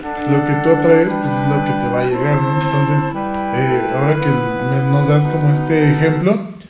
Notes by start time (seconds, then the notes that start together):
0.00 D4 A4 F#5
1.05 G3 B4 G5
2.09 C4 E4 C5 A5
3.13 G3 B4 G5
3.65 A3
4.17 B3 F#5
5.20 B2 D#4
5.77 A4